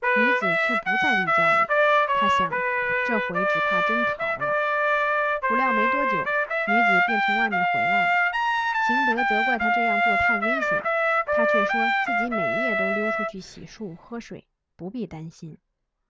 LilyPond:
\new Staff \with { instrumentName = "trumpet" } { \time 4/4 \tempo 4 = 144 b'4 e''4 fis''4 e''4 | d''4 cis''4 b'2 | d''2 e''8 d''4.~ | d''4 c''2 d''8 e''8 |
f''4 g''4 f''2 | ais''4 a''4 g''4 f''4~ | f''4 e''8 d''8 e''4 d''4 | g''4 f''8 e''2~ e''8 | }